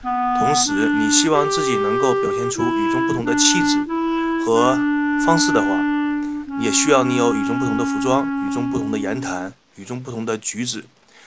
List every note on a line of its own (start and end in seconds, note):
0.03 0.65 B3
0.65 1.30 D4
1.32 2.55 G4
2.55 3.19 E4
3.22 3.85 D4
3.85 4.50 E4
4.51 6.44 D4
6.46 9.52 C#4